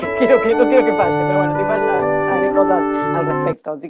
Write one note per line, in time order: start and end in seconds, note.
0.00 0.50 C#4
0.00 0.49 E4
0.00 1.51 A4
0.00 0.50 E5
0.49 3.27 D4
0.49 1.00 D4
0.49 1.51 F#5
1.02 1.52 D3
1.51 1.78 G3
1.51 3.02 G4
1.51 2.01 B4
1.78 1.99 A3
1.99 2.25 B3
1.99 2.51 D5
2.29 2.51 C4
2.51 3.01 D4
2.51 3.53 A4
3.01 3.52 D3
3.01 3.52 F#4
3.28 3.53 C4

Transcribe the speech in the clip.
quiero que, no quiero que falle, pero bueno, si falla haré cosas al respecto, así